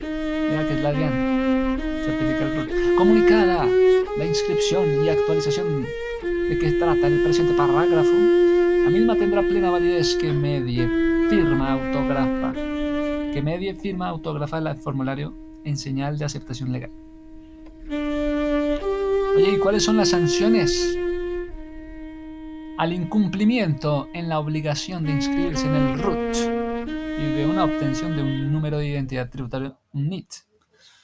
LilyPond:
\new Staff \with { instrumentName = "viola" } { \time 4/4 \tempo 4 = 67 dis'4 c'4 dis'4 f'4 | fis'8 gis'2 ais'8 f'4~ | f'1 | e'4 c'4 d'4 dis'4~ |
dis'1 | d'4 g'4 f'2 | dis'1 | cis'8 c'8 ais4 dis'2 | }